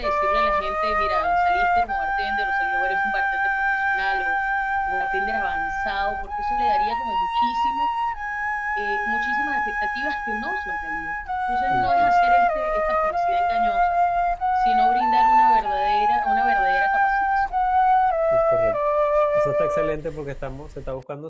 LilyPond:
\new Staff \with { instrumentName = "flute" } { \time 4/4 \tempo 4 = 96 d''4 dis''4 f''4 g''4~ | g''1~ | g''2 gis''4 ais''4~ | ais''4 gis''2.~ |
gis''2 fis''4 f''4 | dis''4 f''2 fis''4 | a''4 gis''4 g''2 | fis''4 e''4 d''2 | }